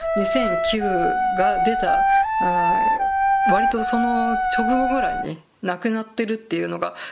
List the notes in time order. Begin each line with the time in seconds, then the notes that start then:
0.00 E5
0.78 F#5
1.85 G5
2.23 A5
2.98 G5
3.75 F#5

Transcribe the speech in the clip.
2009が出た、うん、割とその直後ぐらいに亡くなってるっていうのが